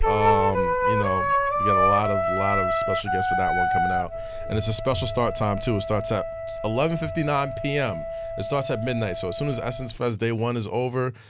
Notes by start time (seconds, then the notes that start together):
0.02 A4
0.53 B4
1.03 C#5
1.50 D5
2.02 E5
3.04 F#5
4.02 E5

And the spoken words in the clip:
Um, you know, we got a lot of lot of special guests for that one coming out, and it's a special start time too. It starts at 11:59 p.m. It starts at midnight. So as soon as Essence Fest Day One is over,